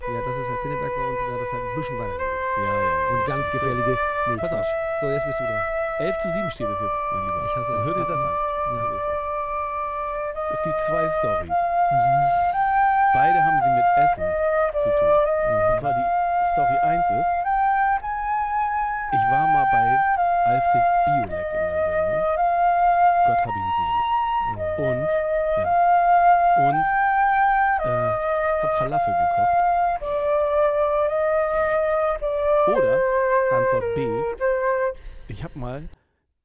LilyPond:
\new Staff \with { instrumentName = "flute" } { \time 4/4 \tempo 4 = 55 b'2 c''4 d''4 | e''2 d''2~ | d''4. dis''4 f''4 g''8~ | g''8 f''8 dis''8 d''8 dis''8 f''4. |
g''8 gis''4 g''4 f''4 dis''8~ | dis''8 f''4 ais''4 dis''4 f''8~ | f''8 g''4 dis''4 f''4 d''8~ | d''8 dis''4 d''8 c''4 ais'8 c''8 | }